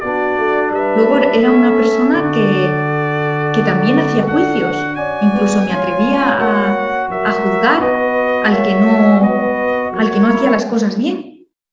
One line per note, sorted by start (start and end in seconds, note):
0.00 0.38 B3
0.00 1.43 D4
0.00 0.73 F#4
0.00 0.71 D5
0.38 0.70 A3
0.70 1.41 G3
0.70 1.43 B4
0.70 2.13 E5
1.43 2.14 A3
1.43 2.14 C#4
1.43 4.96 A4
2.13 4.25 D3
2.13 5.68 F#4
2.13 4.24 D5
4.27 4.96 D4
4.27 4.95 F#5
4.95 5.31 C#4
4.95 5.66 D5
4.95 6.36 G#5
5.34 5.69 B3
5.68 6.37 C#4
5.68 6.37 F4
5.68 7.10 C#5
6.37 7.08 A#3
6.37 10.25 F#4
6.37 7.10 F#5
7.08 7.79 F#3
7.08 7.78 A#4
7.08 7.80 E5
7.78 8.49 B3
7.78 8.49 B4
7.78 8.51 D#5
8.49 9.19 A#3
8.49 9.21 C#5
8.49 9.21 E5
9.19 9.90 B3
9.19 9.93 B4
9.19 9.92 D#5
9.92 10.60 F#3
9.92 10.60 A#4
9.92 10.60 C#5
10.26 10.60 E4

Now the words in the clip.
Luego era una persona que, que también hacía juicios, incluso me atrevía a, juzgar al que, no, al que no hacía las cosas bien,